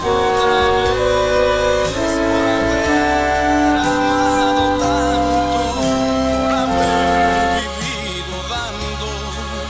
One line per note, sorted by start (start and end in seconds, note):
0.00 0.96 A#3
0.00 1.92 F#4
0.00 0.94 C#5
0.00 0.95 F#5
0.94 1.89 B3
0.94 1.89 B4
0.94 1.91 D5
1.89 2.84 C#4
1.89 2.86 E4
1.89 3.83 A4
1.89 2.87 E5
2.85 3.80 D4
2.85 5.72 D4
2.85 3.82 F#5
3.81 5.71 B3
3.81 6.66 G4
3.81 4.77 G5
4.78 5.73 F5
5.72 7.62 C4
5.72 6.69 C4
5.72 6.65 E5
6.65 7.62 F3
6.65 7.61 A4
6.65 7.60 F5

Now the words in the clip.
otra vez por haber amado tanto, por haber vivido dando